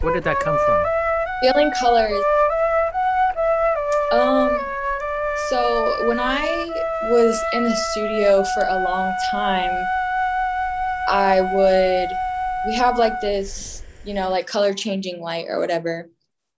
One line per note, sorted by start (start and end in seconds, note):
0.01 0.22 B4
0.23 0.43 C#5
0.43 0.83 D5
0.83 1.25 E5
1.25 2.09 F#5
2.09 2.49 D5
2.49 2.90 E5
2.91 3.33 F#5
3.35 3.75 E5
3.75 4.58 D5
4.58 4.99 C#5
4.99 6.66 D5
6.67 8.34 E5
8.34 13.34 F#5